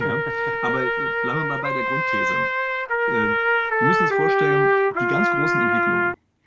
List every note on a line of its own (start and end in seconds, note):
0.00 1.63 A#4
1.63 2.87 C5
2.89 3.70 A#4
3.70 4.10 A4
4.10 4.92 G4
4.95 6.14 F4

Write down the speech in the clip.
Ja. Aber bleiben wir mal bei der Grundthese. Äh, wir müssen uns vorstellen, die ganz großen Entwicklungen